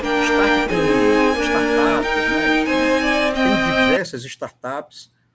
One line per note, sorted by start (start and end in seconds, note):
0.00 0.66 A#3
0.00 0.68 D4
0.00 0.68 A#4
0.00 0.68 G5
0.68 1.37 C4
0.68 1.34 D#4
0.68 1.35 G#4
0.68 2.00 G#5
1.34 2.00 A#3
1.34 2.02 D4
1.34 2.67 A#4
2.00 3.32 D#4
2.00 2.66 D#4
2.00 2.65 G5
2.65 3.97 C4
2.65 3.00 C5
2.65 3.30 G#5
3.01 3.34 D5
3.34 3.97 C4
3.34 3.97 D#5
3.34 3.97 G5